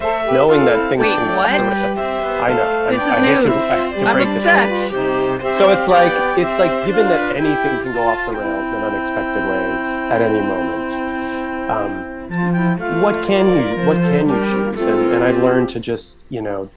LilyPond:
<<
  \new Staff \with { instrumentName = "clarinet" } { \time 4/4 \tempo 4 = 122 e''4 f''4 g''2 | e''4 f''4 g''4 e''4 | d''2 c''4 e''8 f''8 | g''4 e''4 f''4 g''4 |
a''4 g''2.~ | g''1~ | g''4 a''8 g''8 f''4 d''4 | c''4 ais'4 a'4 g'4 | }
  \new Staff \with { instrumentName = "viola" } { \time 4/4 c''8 b'8 a'4 d''4 c''8 b'8 | c''2 d''4 c''4~ | c''4 b'4 g'4 c''4 | d''4 c''4. b'8 c''4~ |
c''1~ | c''1~ | c''2.~ c''8 ais'8~ | ais'8 a'8 g'4 f'2 | }
  \new Staff \with { instrumentName = "saxophone" } { \time 4/4 a'8 g'8 f'8 e'8 d'4 g'4~ | g'4 a'4 d'4 e'8 f'8 | g'8 d'8 g'8 f'8 dis'4 g'4~ | g'2 f'4 g'4 |
f'4 e'2.~ | e'1~ | e'4 f'8 e'8 f'2~ | f'8. dis'16 d'8 c'16 ais16 c'2 | }
  \new Staff \with { instrumentName = "cello" } { \time 4/4 a4 d'8 c'8 b8 a8 g4 | c'8 b8 a4 b4 c'4 | g2 c4 c'4 | b4 c'4 d'4 e'4 |
f'4 c'2.~ | c'1~ | c'4 f4 a4 ais4 | f4 g4 a8 ais8 c'4 | }
>>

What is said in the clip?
knowing that things Wait, can go off the what? rail- i know I- This is I hate to- news. I hate to I'm break this to upset. so it's like it's like given that anything can go off the rails in unexpected ways at any moment um, what can you what can you choose and and i've learned to just you know